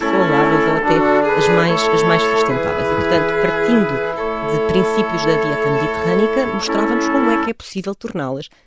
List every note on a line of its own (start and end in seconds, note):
0.00 0.82 A3
0.00 0.81 C#4
0.00 0.82 E4
0.00 1.25 A4
0.81 1.65 D3
0.81 1.64 D4
0.81 1.22 F#4
1.22 1.64 G#4
1.22 1.66 B4
1.66 2.51 A3
1.66 6.65 E4
1.66 2.47 A4
1.66 2.49 C#5
2.47 4.18 E3
2.47 4.13 G#4
2.47 4.16 B4
4.16 7.49 A3
4.16 6.66 A4
4.16 6.67 C#5
6.65 7.48 C#4
6.65 7.49 E4
6.65 7.49 A4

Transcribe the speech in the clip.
saudáveis ou até as mais, as mais sustentáveis. E, portanto, partindo de princípios da dieta mediterrânica, mostrávamos como é que é possível torná-las